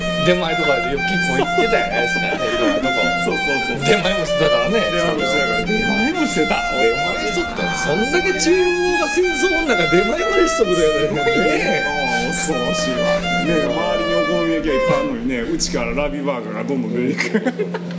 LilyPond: \new Staff \with { instrumentName = "violin" } { \time 4/4 \tempo 4 = 127 dis''4 f''4 g''4 f''4 | g''4 dis''4 f''4 g''4 | f''8 dis''8 d''4 dis''4 f''4 | g''4 f''2. |
g''2 gis''4. g''8~ | g''8 f''4 e''4 dis''4 f''8~ | f''8 g''2 dis''4 d''8 | f''8 dis''8 d''2 c''4 | }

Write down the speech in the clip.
出前とかでよく結構行ってたじゃないですかねいろんなとこ そうそうそう。出前もしてたからね。出前もしてたから。出前もしてた。出前しとったよ。そんだけ中央が戦争の中出前までしとくれよね。ああ恐ろしいわね周りにお好み焼きがいっぱいあるのにねうちからラビバーガーがどんどん出てく